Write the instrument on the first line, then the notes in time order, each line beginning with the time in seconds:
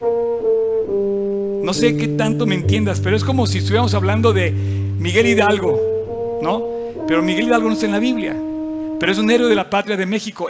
tuba
0.01 A#3
0.43 A3
0.87 G3
1.74 D3
2.62 G2
5.20 G3
5.62 A3
6.07 A#3
6.97 D#4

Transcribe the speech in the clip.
No sé qué tanto me entiendas, pero es como si estuviéramos hablando de Miguel Hidalgo, ¿no? Pero Miguel Hidalgo no está en la Biblia pero es un héroe de la patria de México.